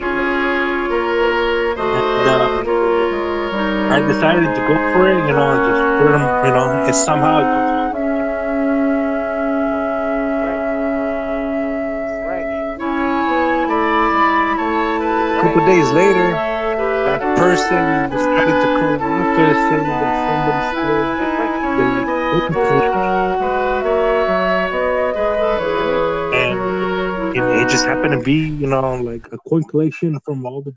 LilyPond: <<
  \new Staff \with { instrumentName = "flute" } { \time 4/4 \tempo 4 = 68 cis''2 dis''4 cis''4~ | cis''4 c''4 cis''4 dis''8 e''8 | fis''4 e''2.~ | e''2~ e''8 gis''4 b''8~ |
b''8 a''2 e''4 fis''8~ | fis''8 gis''4 a''2 gis''8~ | gis''4. fis''4. e''4 | dis''4 cis''2 b'4 | }
  \new Staff \with { instrumentName = "oboe" } { \time 4/4 gis'4 ais'4 c''4 ais'4~ | ais'4 gis'4 fis'2 | gis'1~ | gis'2~ gis'8 cis''4 d''8~ |
d''8 cis''8 b'8 cis''4. b'8 a'8~ | a'8 b'4 a'4 b'4.~ | b'8 cis''8 dis''8 cis''8 ais'8 b'8 cis''4~ | cis''8 b'4. ais'4 fis'4 | }
  \new Staff \with { instrumentName = "clarinet" } { \time 4/4 f'2 fis'4 f'4 | dis'2 cis'4 b8 cis'8 | dis'4 cis'2.~ | cis'2~ cis'8 e'4.~ |
e'2~ e'8 a'8 g'8 fis'8 | e'8 d'4 e'4 b4 e'8~ | e'4. fis'2~ fis'8~ | fis'8 gis'16 a'16 gis'4 fis'8. e'16 dis'4 | }
  \new Staff \with { instrumentName = "bassoon" } { \time 4/4 cis'4 ais4 a4 ais8 gis8 | g4 gis4 ais4 b4 | c'4 cis'2 cis4~ | cis2~ cis8 cis'8 b8 a8 |
gis8 a2. d'8 | cis'8 b4 cis'4 dis'4 e'8 | dis'8 cis'8 b8 ais8 fis8 gis8 ais8 fis8 | b8 gis8 e4 fis4 b,4 | }
>>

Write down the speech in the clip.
hey, hey, you're cutting off. uh, Make sure you. You I decided to go for it, you know, and just put them, you know, and somehow it got to my pocket. Frank. Frank. Like a Frank. couple days later, Frank. that person decided to call the office saying that somebody stole Hey, Frank. Their phone collection. Can you hear me? and I, and it just happened to be, you know, like a coin collection from all the